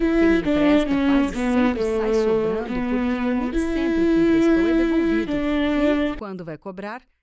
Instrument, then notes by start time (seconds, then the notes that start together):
viola
0.00 E4
0.44 D4
0.86 C#4
1.34 B3
1.75 A3
2.68 B3
3.52 E4
5.27 D4